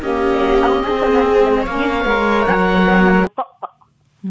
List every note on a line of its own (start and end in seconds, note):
0.00 0.82 A#3
0.00 0.84 C#4
0.00 0.83 G4
0.00 1.64 D#5
0.83 1.65 C4
0.83 1.66 C4
0.83 1.61 G#4
1.61 2.04 A#3
1.61 2.05 C#4
1.61 3.26 C#5
1.61 2.45 F5
2.04 2.45 G#3
2.04 3.27 A#4
2.45 3.27 F#3
2.45 3.27 F#5